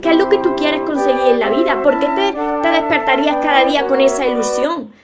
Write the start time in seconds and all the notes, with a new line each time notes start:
0.00 C3 E4 G4 C5
0.92 B3 G4 D5 G5
1.41 C4 C5 E5
1.65 F#4
1.86 C#4 E4 E5 A5
2.32 D4 A4 D5 F#5
2.59 G5
2.79 E5
2.85 A5
3.07 C#4
3.27 B3 D4 D5 G5
3.53 E4
3.76 A#3 F#4 C#5 F#5
3.99 E5
4.21 B3 B4 D5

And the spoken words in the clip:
¿Qué es lo que tú quieres conseguir en la vida? ¿Por qué te, te despertarías cada día con esa ilusión?